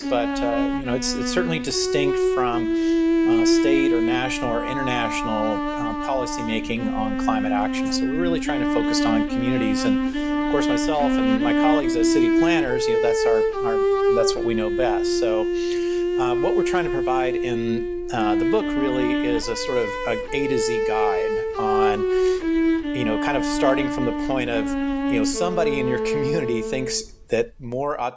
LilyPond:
\new Staff \with { instrumentName = "viola" } { \time 4/4 \tempo 4 = 71 cis'4 b4 fis'4 e'4~ | e'4 d'2. | c'2 d'4 c'4 | d'4 c'8 d'8 e'4 a'4 |
g'4 f'2.~ | f'4. e'8 d'4 b'4 | a'4. g'8 fis'8 e'8 d'4~ | d'4 cis'4 a2 | }